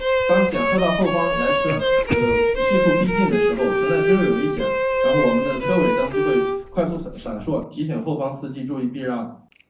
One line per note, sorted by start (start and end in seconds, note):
0.00 0.51 C5
0.53 0.78 C#5
0.78 1.04 D#5
1.05 1.79 C#5
1.79 2.05 C5
2.06 2.55 A#4
2.55 3.06 C5
3.06 3.31 A#4
3.31 3.56 G#4
3.57 4.58 G4
4.58 5.59 C5
5.59 6.10 B4
6.11 6.62 G4